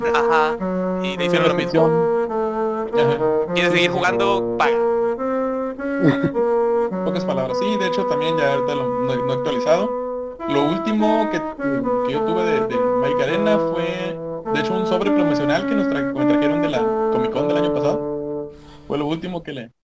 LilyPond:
\new Staff \with { instrumentName = "bassoon" } { \time 4/4 \tempo 4 = 104 ais4 fis4 f4 ais4 | a4 ais8 dis8 f4 ais,4 | ais4 c'4 cis'4 ais4 | fis4 b2.~ |
b2 e'4 dis'4 | cis'8 b8 a4 b4 e4~ | e4 a4 d'4 cis'4 | d'4 a4 d2 | }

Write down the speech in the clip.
Ajá. Y le hicieron lo mismo. Ajá. ¿Quieres Sí, seguir sí. jugando? Paga. Pocas palabras. Sí, de hecho también ya ahorita lo, no, no he actualizado. Lo último que, que yo tuve de, de Magic Arena fue, de hecho, un sobre promocional que nos tra- que me trajeron de la Comic Con del año pasado. Fue lo último que le,